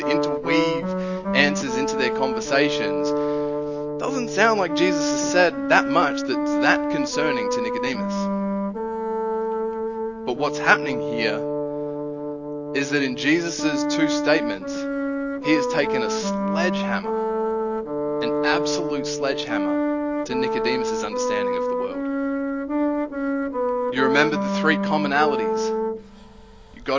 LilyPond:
\new Staff \with { instrumentName = "bassoon" } { \time 4/4 \tempo 4 = 74 d8 e8 fis8 g8 a4 d4~ | d4.~ d16 d'4 cis'4 d'16~ | d'8. b4 g4 a4~ a16~ | a8. d2.~ d16~ |
d8. d'4~ d'16 cis'4 b8 a8 | g4 a4 d2 | d'4 a4 b4 cis'4 | d'8 cis'8 b8 a8 g4 a4 | }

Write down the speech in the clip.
interweave answers into their conversations, doesn't sound like Jesus has said that much that's that concerning to Nicodemus. But what's happening here is that in Jesus' two statements, he has taken a sledgehammer, an absolute sledgehammer, to Nicodemus' understanding of the world. You remember the three commonalities. You've got